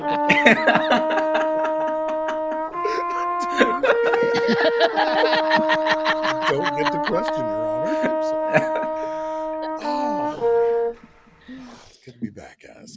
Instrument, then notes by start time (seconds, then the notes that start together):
trombone
0.00 D4
0.54 D#4
2.72 F4
3.85 A#4
4.92 D#4
6.55 D4
7.11 D#4
9.82 D4
10.39 A#3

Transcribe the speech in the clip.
What the fuck? Don't get the question, Your Honor. I'm sorry. Oh. Oh, it's good to be back, guys.